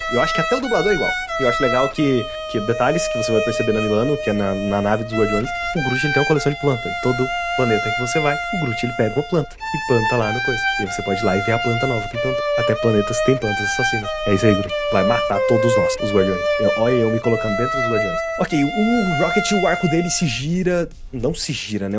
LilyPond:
\new Staff \with { instrumentName = "violin" } { \time 4/4 \tempo 4 = 94 e''4 fis''4 e''4 dis''4~ | dis''1 | e''8 f''8 g''4 f''2~ | f''2. a''4 |
g''4 f''2 d''4 | dis''4 g''4 dis''4 d''4 | c''4 d''2 e''4~ | e''4 f''2. | }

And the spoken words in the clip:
Eu acho que até o dublador é igual. Eu acho legal que, que detalhes que você vai perceber na Milano, que é na, na nave dos Guardiões, o Groot ele tem uma coleção de planta. E todo planeta que você vai, o Groot ele pega uma planta e planta lá no coisa. E aí você pode ir lá e ver a planta nova que ele plantou. Até planetas que tem plantas assassinas. É isso aí, Groot. Vai matar todos nós, os Guardiões. Eu, olha eu me colocando dentro dos Guardiões. Ok, o Rocket, o arco dele se gira. Não se gira, né?